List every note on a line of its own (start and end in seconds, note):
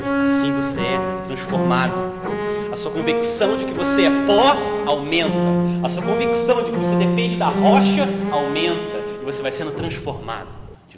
0.00 0.75 C#4
0.76 1.51 F#3
1.52 1.87 F3
1.87 2.25 F#3
2.27 3.00 G#3
3.00 3.38 A#3
3.38 3.75 C4
3.76 4.51 C#4
4.51 5.26 G#3
5.26 6.01 F3
6.02 6.74 A#3
6.74 7.49 F3
7.52 8.25 G3
8.25 9.75 G#3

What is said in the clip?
Assim você é transformado. A sua convicção de que você é pó aumenta. A sua convicção de que você depende da rocha aumenta. E você vai sendo transformado de